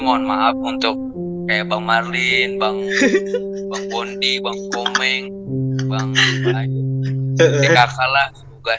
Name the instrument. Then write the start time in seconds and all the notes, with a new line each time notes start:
tuba
0.00 C4
1.13 F3
2.30 G3
5.46 C3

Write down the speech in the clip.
mohon maaf untuk kayak Bang Marlin, Bang Bang Bondi, Bang Komeng, Bang Bayu. Si kakak lah, semoga